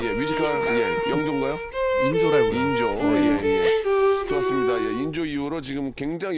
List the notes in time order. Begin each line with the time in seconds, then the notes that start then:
0.00 A#4
1.72 C5
2.12 A4
2.53 A#4
2.98 D4
3.42 A4
3.84 G4
4.28 F#4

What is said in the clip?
예, 예. 뮤지컬, 예. 영조인가요? 인조라고요. 인조. 네. 예, 예. 좋았습니다. 예, 인조 이후로 지금 굉장히